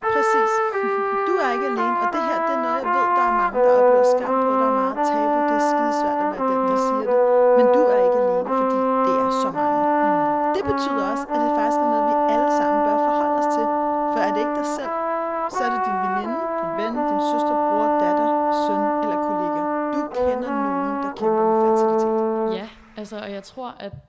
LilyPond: \new Staff \with { instrumentName = "trombone" } { \time 4/4 \tempo 4 = 85 a'4 g'4. f'8 e'4 | f'4 b4 c'4 d'4~ | d'4 c'4 b2 | c'4. d'4. cis'4 |
d'1~ | d'4 e'4 fis'4 e'4 | d'1~ | d'8 b8 cis'4 a2 | }